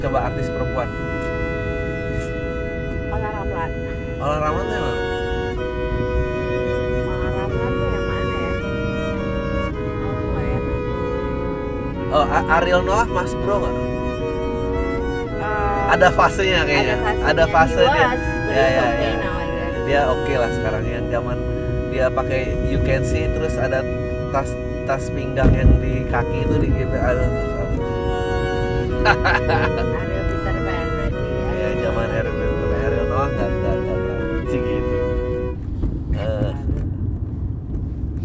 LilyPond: <<
  \new Staff \with { instrumentName = "violin" } { \time 4/4 \tempo 4 = 54 e''1 | fis''4 dis''4.~ dis''16 cis''4 dis''16~ | dis''16 cis''8 b'2 ais'4 dis''16~ | dis''4~ dis''16 e''16 fis''16 e''4 fis''4 gis''16~ |
gis''4.~ gis''16 fis''4 dis''4~ dis''16~ | dis''1 | e''4 fis''4 dis''4 e''4 | dis''4 cis''2 b'4 | }
  \new Staff \with { instrumentName = "clarinet" } { \time 4/4 b'1 | cis''4 b'4.~ b'16 ais'4~ ais'16~ | ais'8. gis'2 fis'4~ fis'16~ | fis'4.~ fis'16 b'2~ b'16~ |
b'8. cis''2 b'4~ b'16~ | b'1~ | b'4 cis''4 b'4. ais'8 | b'2~ b'8 ais'8 fis'4 | }
  \new Staff \with { instrumentName = "viola" } { \time 4/4 gis'1 | fis'2.~ fis'8. dis'16~ | dis'4.~ dis'16 cis'2 b16~ | b8. cis'4 gis'4 fis'4 e'16~ |
e'4.~ e'16 fis'2~ fis'16~ | fis'1 | gis'4 fis'2 e'4 | fis'4 gis'4 fis'8. e'16 dis'4 | }
  \new Staff \with { instrumentName = "bassoon" } { \time 4/4 e1 | ais4 b4.~ b16 fis4 g16~ | g8. gis8 fis8 f4 fis4 b16~ | b8. ais4 gis4 dis'4 e'16~ |
e'16 dis'8 cis'8 b8 ais4 b4~ b16~ | b2.~ b8 ais8 | gis4 ais4 b8 ais8 gis4 | fis4 e4 fis4 b,4 | }
>>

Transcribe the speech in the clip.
Coba artis perempuan. Ola Ramlan. Olah Ramlan tuh yang mana Ramlan tuh yang mana ya? Oh, aku nggak enak nyebutnya. Oh Ariel Noah mas bro nggak? Eh, ada fasenya kayaknya. ada fasenya. Ada fase He dia. was, ya ya okay ya, now, ya. dia oke lah sekarang. Yang zaman dia pakai you can see terus ada tas tas pinggang yang di kaki itu di aduh terus aduh. Ariel Peter Pan berarti ya Noah. zaman Ariel gitu. Ariel Noah nggak nggak nggak terlalu sih gitu. Tapi